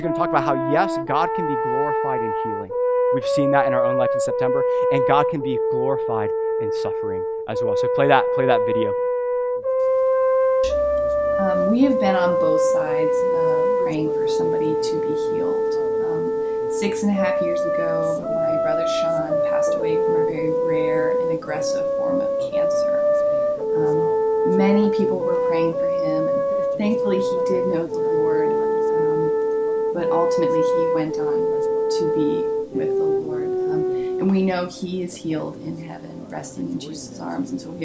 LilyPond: \new Staff \with { instrumentName = "horn" } { \time 4/4 \tempo 4 = 56 e'4 a'4. b'8 cis''4 | b'4 a'2 b'4~ | b'4 c''4 d''4 c''4 | b'4 a'2. |
d''4 e''4 d''8 a'8 b'4 | cis''4 d''4 a'4. b'8 | cis''4 b'4 a'2 | b'4 a'4. g'8 fis'4 | }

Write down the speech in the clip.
gonna talk about how yes, God can be glorified in healing. We've seen that in our own life in September, and God can be glorified in suffering as well. So play that, play that video. Um, we have been on both sides of praying for somebody to be healed. Um, six and a half years ago, my brother Sean passed away from a very rare and aggressive form of cancer. Um, many people were praying for him, and thankfully he did know the Lord, um, but ultimately he went on to be with the Lord. Um, and we know He is healed in heaven, resting in Jesus' arms, and so we